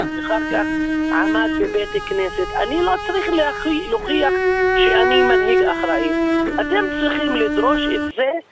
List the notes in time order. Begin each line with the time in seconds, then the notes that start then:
0.00 D#4
1.64 G#4
4.06 F#4
5.66 E4
6.49 D4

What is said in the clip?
ואחר כן. כך עמד בבית כנסת. אני לא צריך להוכיח שאני מנהיג אחראי. אתם צריכים לדרוש את זה